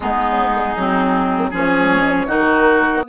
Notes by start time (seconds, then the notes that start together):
0.00 G#3 B3 D#4 G#4
0.76 F#3 C4
1.50 F3 C#4 G#4 C#5
2.27 D#3 D#4 F#4 A#4